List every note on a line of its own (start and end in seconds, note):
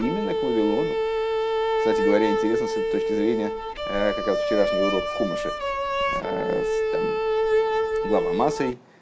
0.00 3.75 A4
3.76 5.60 D5
5.60 6.22 C#5
6.22 8.72 A4